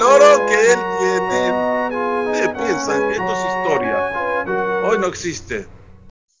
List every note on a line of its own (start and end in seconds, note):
0.00 0.64 G#3
0.00 0.63 F4
0.00 0.64 B4
0.00 0.66 G#5
0.64 1.27 F#3
0.64 1.92 F#4
0.64 1.29 A#4
0.64 1.90 A#5
1.30 2.56 B3
1.30 1.88 D#5
1.88 2.24 F4
1.88 2.51 G#4
1.88 2.53 G#5
2.24 2.55 D#4
2.54 2.85 A#3
2.54 3.17 C#4
2.54 2.85 A#4
2.54 2.86 F#5
2.85 3.16 G#3
2.85 3.17 B4
2.85 3.18 G#5
3.17 3.81 F#3
3.17 4.11 F#4
3.17 4.15 C#5
3.17 3.81 A#5
3.82 4.45 C#4
3.82 4.45 G#5
4.13 4.45 F4
4.13 4.46 B4
4.46 5.09 F#3
4.46 5.10 F#4
4.46 5.09 A#4
4.46 5.09 F#5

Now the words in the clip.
oro que él tiene. Ustedes piensan que esto es historia. Hoy no existe.